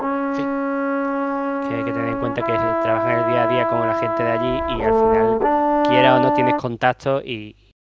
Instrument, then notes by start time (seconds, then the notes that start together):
trombone
0.00 C#4
2.38 E4
4.81 A3
5.42 D4